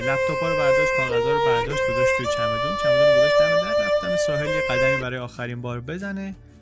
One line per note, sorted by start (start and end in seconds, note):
0.00 1.09 C5
1.09 1.65 A#4
1.71 2.23 C5
2.23 4.45 D5
4.45 5.01 C5